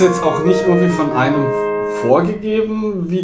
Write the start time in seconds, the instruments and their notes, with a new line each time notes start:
0.00 tuba A#3, trombone F4, horn A#4, trumpet C#5
0.24 tuba G#3
0.41 tuba G3, trombone A#3, trumpet D#5
0.66 tuba F3
0.86 tuba D#3, trombone D#4, horn G#4
1.07 horn G4, trumpet C#5
1.29 tuba G#3, horn G#4, trumpet C5